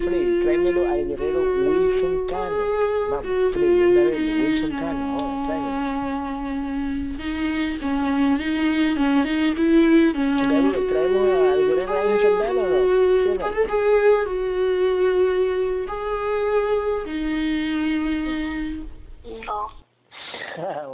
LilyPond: \new Staff \with { instrumentName = "viola" } { \time 4/4 \tempo 4 = 102 f'2 fis'2 | gis'4. fis'8 f'4 dis'4 | cis'1~ | cis'16 dis'4 cis'4 dis'4 cis'8 dis'16~ |
dis'16 e'4 cis'4 fis'4.~ fis'16~ | fis'16 gis'4 fis'4. gis'16 a'16 gis'8.~ | gis'16 fis'2~ fis'8. gis'4~ | gis'4 dis'2. | }